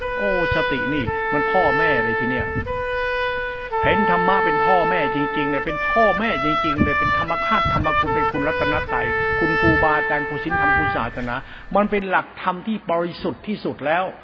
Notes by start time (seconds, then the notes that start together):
0.00 B4
1.05 A4
2.65 B4
3.70 A4
5.67 D5
6.23 E5
6.77 D5
7.26 E5
7.83 D5
8.05 A4
8.33 B4
8.87 A4
10.48 G4